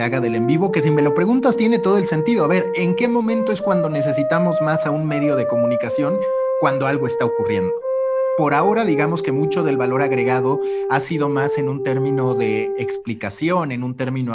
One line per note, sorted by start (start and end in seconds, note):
0.00 0.65 F4
0.65 1.30 A4
1.30 3.25 A#4
3.25 3.58 C5
3.59 3.90 D5
3.90 5.04 D#5
5.07 5.22 E5
5.22 5.86 D5
5.86 6.84 C5
6.84 7.81 A#4
7.81 8.46 C5
8.48 8.80 A#4
8.80 9.12 G#4
9.12 11.08 G4
11.10 11.75 A4
11.75 13.05 G4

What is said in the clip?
haga del en vivo, que si me lo preguntas tiene todo el sentido. A ver, ¿en qué momento es cuando necesitamos más a un medio de comunicación cuando algo está ocurriendo? Por ahora, digamos que mucho del valor agregado ha sido más en un término de explicación, en un término